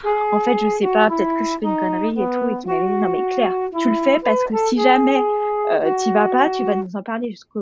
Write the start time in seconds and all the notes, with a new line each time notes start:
0.03 G#4
0.80 F#4
1.06 E4
1.60 D#4
2.13 B3
2.64 F#4
3.70 E4
4.22 B4
4.51 A4
4.73 G#4
5.78 F#4